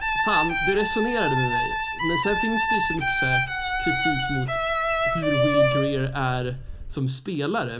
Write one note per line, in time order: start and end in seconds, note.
0.00 0.49 A5
0.49 0.74 G5
0.77 1.99 A5
1.99 2.23 B5
2.23 2.97 A5
3.00 3.47 G5
3.47 4.46 F#5
4.47 5.22 E5
5.22 5.96 D5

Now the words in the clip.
fan, det resonerade med mig. Men sen finns det ju så mycket så kritik mot hur Will Greer är som spelare.